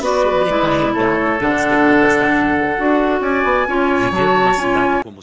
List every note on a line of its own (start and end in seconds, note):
0.00 0.45 B3
0.00 0.46 F#4
0.00 0.93 B4
0.00 0.94 D5
0.48 0.94 G#3
0.48 1.39 E4
0.93 1.39 A3
0.93 3.20 A4
0.93 1.40 C#5
1.40 2.77 D3
1.40 2.76 D4
1.40 3.21 F#5
2.76 3.20 D4
2.76 3.67 F#4
3.20 3.43 C#4
3.20 3.67 D5
3.20 4.12 G#5
3.43 3.66 B3
3.67 4.11 C#4
3.67 4.12 F4
3.67 5.02 C#5
4.11 4.56 F#3
4.11 4.58 F#4
4.11 4.58 A5
4.56 5.02 C#4
4.56 5.02 F4
4.56 5.02 G#5